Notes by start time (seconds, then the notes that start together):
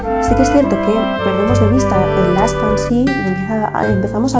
0.00 A3 C4 A4 F5
0.30 D4 B4
0.59 G3 E4 C5 E5
0.90 C4
1.17 F#3 A4 D5
1.73 G3 G4 B4
2.05 A3
2.34 B3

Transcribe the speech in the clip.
sí que es cierto que perdemos de vista el aspa en sí y empezamos a